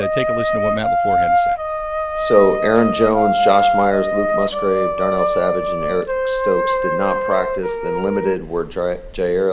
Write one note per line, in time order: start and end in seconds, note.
0.00 0.78 D#5
0.81 1.56 F5
1.56 3.12 D#5
3.13 3.91 F5
3.91 4.49 D#5
4.51 6.06 D5
6.06 7.62 C5
7.62 8.39 A#4